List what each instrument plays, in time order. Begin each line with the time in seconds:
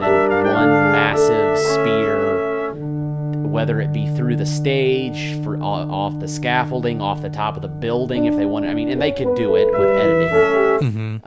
0.00 tuba G3, trombone D4, horn A#4, trumpet E5
0.29 trumpet F5
0.44 trumpet G5
0.54 tuba D3, horn A4, trumpet F5
0.82 horn G#4
1.09 tuba A3, horn A4, trumpet E5
1.67 trombone C#4
2.71 tuba D3, trombone D4, trumpet F#5
8.14 tuba D4
8.97 tuba C#4
9.23 tuba B3, horn B4
9.47 tuba A3
9.72 tuba G3, trumpet E5
10.01 tuba E3
10.30 tuba A3, trombone C#4, horn A4
10.54 horn G4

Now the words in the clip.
then one massive spear. Whether it be through the stage, for off the scaffolding, off the top of the building, if they want, I mean, and they could do it with editing. Mhm.